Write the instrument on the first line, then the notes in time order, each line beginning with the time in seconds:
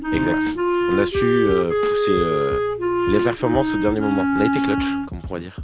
clarinet
0.00 D#4
0.54 F4
1.11 G4
1.66 G#4
2.77 F4
3.40 D#4
3.96 C#4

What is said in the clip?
Exact. On a su euh, pousser euh, les performances au dernier moment. On a été clutch, comme on pourrait dire.